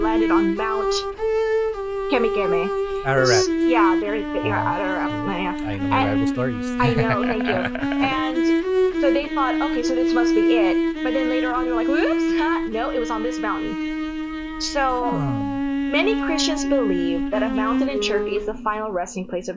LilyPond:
\new Staff \with { instrumentName = "viola" } { \time 4/4 \tempo 4 = 104 e'4 g'4 a'4 g'4~ | g'4. fis'8 e'4 d'4~ | d'2 cis'4 b4~ | b4. cis'8 dis'8 e'8 fis'8 e'8 |
dis'4 e'2 dis'4 | e'2 dis'2~ | dis'2 cis'2~ | cis'2 c'4 gis4 | }